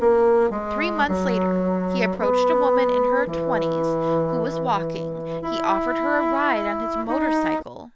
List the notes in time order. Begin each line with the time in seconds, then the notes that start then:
0.00 A#3
0.50 G#3
1.08 F#3
2.19 B3
3.26 E3
5.41 E4
7.08 D#4